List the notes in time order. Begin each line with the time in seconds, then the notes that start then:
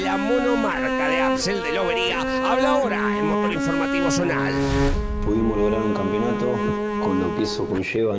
0.00 C#4
0.72 C4
1.40 A#3
2.13 C4
2.82 G#3
3.52 C#4
4.22 C#3
4.92 G#3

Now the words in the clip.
la monomarca de Absel de Lobería, habla ahora en Motor Informativo Zonal. Pudimos lograr un campeonato con lo que eso conlleva,